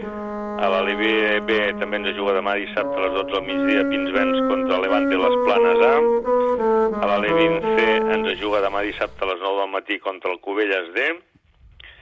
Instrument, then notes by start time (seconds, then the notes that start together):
bassoon
0.00 G#3
2.76 C#3
3.45 C#4
4.12 C4
4.84 C#4
5.18 B3
5.53 A#3
6.23 B3
6.57 A3
6.90 G#3
7.25 E3
7.61 A3